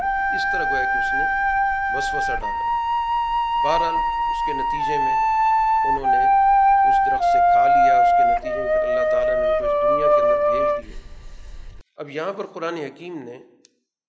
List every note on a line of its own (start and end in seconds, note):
0.00 2.40 G5
2.40 4.78 A#5
4.78 5.98 A5
6.02 7.19 G5
7.19 8.39 F5
8.42 9.61 D#5
9.61 10.81 D5